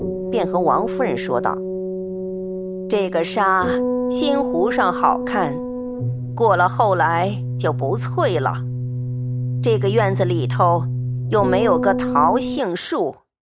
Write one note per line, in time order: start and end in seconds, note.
0.00 3.60 F#3
3.61 5.99 B3
5.99 11.39 B2
11.41 12.59 B3